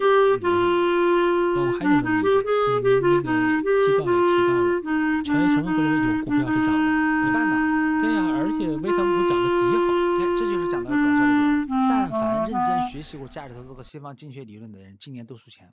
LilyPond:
\new Staff \with { instrumentName = "clarinet" } { \time 4/4 \tempo 4 = 149 g'4 f'2.~ | f'8 d'8 dis'8 g'8 gis'4 g'8 f'8 | dis'4 g'4 f'2 | dis'4 d'4 dis'4. d'8 |
dis'1~ | dis'2 f'2~ | f'2. d'4~ | d'4 c'4 a4 b4 | }